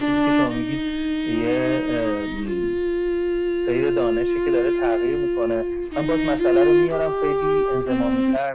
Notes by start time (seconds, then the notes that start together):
0.00 D4
0.49 D#4
2.46 F4
5.91 D#4
6.39 F4
6.91 G4
7.86 C4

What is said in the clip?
چیزی که شما میگید یه سیر دانشه که داره تغییر می‌کنه. من باز مسئله رو میارم خیلی انزمامی تر